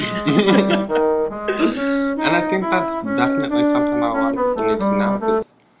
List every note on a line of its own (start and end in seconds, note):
0.00 0.43 G#3
0.45 0.87 G3
0.87 1.29 D#3
1.29 1.73 G#3
1.75 2.16 C#4
2.16 2.60 D#4
2.60 3.04 E4
3.04 3.47 C#4
3.49 4.11 D4
4.11 4.33 C#4
4.35 4.55 B3
4.55 4.77 A3
4.78 5.20 G3
5.20 5.41 A3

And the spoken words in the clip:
to say. and I think that's definitely something that a lot of people need to know because